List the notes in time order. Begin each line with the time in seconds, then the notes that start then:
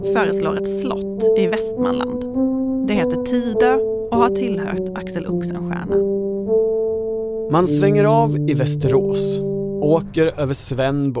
0.00 G3
1.18 A3
1.76 B3
2.34 C4
2.94 B3
3.52 A3
4.13 G3
4.71 F#3
5.28 F3
5.88 G3
6.45 A3
7.63 D3
8.83 G3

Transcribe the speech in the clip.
föreslår ett slott i Västmanland. Det heter Tidö och har tillhört Axel Oxenstierna. Man svänger av i Västerås, åker över Svenbo